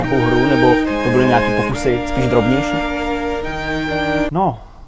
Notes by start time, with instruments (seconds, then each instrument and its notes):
0.00 viola D#4, cello D#4, violin A#4 G5
0.84 cello G#3, violin C5 G#5
1.71 cello A#3, viola D4, violin A#4 F5
3.42 cello D#3, viola D#4, violin G5
3.88 viola D4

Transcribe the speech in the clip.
nějakou hru, nebo to byly nějaký pokusy spíš drobnější? No,